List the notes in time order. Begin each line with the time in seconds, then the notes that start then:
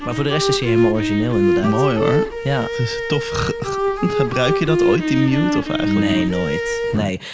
0.00 D4
0.09 D#4
0.29 G4
0.64 F4
0.95 D#4
1.32 F4
1.63 G4
1.95 A4
2.31 A#4
3.64 G4
3.97 G#4
4.31 G4
4.66 F4
4.99 D#4
5.30 D4
5.66 D#4
6.29 A#4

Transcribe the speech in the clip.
Maar voor de rest is hij helemaal origineel inderdaad. Mooi hoor. Ja. Het is tof. Ge- ge- Gebruik je dat ooit, die mute? Of eigenlijk Nee, niet? nooit. Nee.